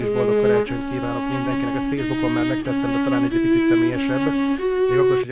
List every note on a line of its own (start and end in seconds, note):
0.00 0.65 G#3
0.66 1.96 C#4
1.97 2.62 D#4
2.65 3.30 C#4
3.30 3.92 E4
3.92 4.57 C#4
4.58 5.23 F#4